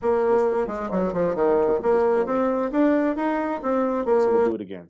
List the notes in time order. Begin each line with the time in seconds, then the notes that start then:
0.01 A#3
0.67 G#3
0.91 F#3
1.13 F3
1.35 D#3
1.82 A#3
2.26 C4
2.71 D4
3.16 D#4
3.62 C4
4.05 A#3